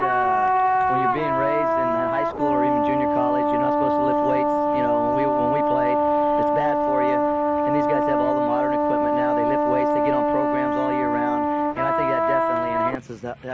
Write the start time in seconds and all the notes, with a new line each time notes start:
0.00 F#4
1.17 E4
2.36 D4
11.76 E4